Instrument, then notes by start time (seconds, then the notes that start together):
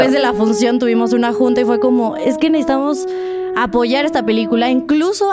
horn
0.01 G#4
0.83 F#4
1.23 G#4
2.03 D#4
2.45 E4
2.83 F#4
3.68 E4